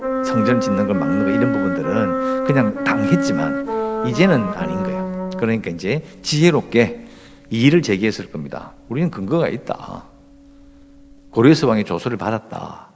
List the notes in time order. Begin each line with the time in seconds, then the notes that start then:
0.00 C4
0.90 C#4
1.81 C4
2.74 C#4
3.66 A3
4.10 G#3
4.57 F#3
5.45 C#4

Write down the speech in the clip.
성전 짓는 걸 막는 거 이런 부분들은 그냥 당했지만 이제는 아닌 거예요. 그러니까 이제 지혜롭게 이의를 제기했을 겁니다. 우리는 근거가 있다. 고레스 왕이 조서를 받았다.